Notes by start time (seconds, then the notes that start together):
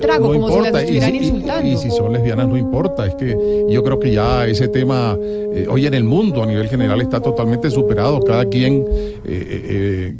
0.00 A3
0.48 A#3
0.95 C4
1.43 C#4
1.88 A#3
2.35 C4
2.80 C#4
3.28 G#3
6.29 C#4
6.78 C4
7.21 A#3
7.70 G#3
8.16 G3
8.63 G#3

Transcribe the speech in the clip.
trago, no como si las y estuvieran si- insultando. Y, si son lesbianas, no importa. Es que yo creo que ya ese tema eh, hoy en el mundo a nivel general está totalmente superado. Cada quien eh,